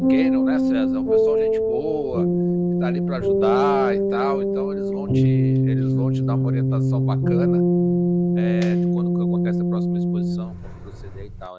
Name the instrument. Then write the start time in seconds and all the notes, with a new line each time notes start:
tuba
0.00 C4
1.06 A3
2.13 F3
3.20 G3
5.08 C3
7.22 F3